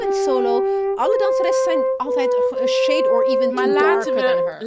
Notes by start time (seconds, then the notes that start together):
0.00 G4
1.01 C5
2.04 B4
2.53 C5
3.53 G4
4.02 C5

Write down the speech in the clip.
went solo, alle danseressen zijn altijd a shade or even maar too laten darker we, than her.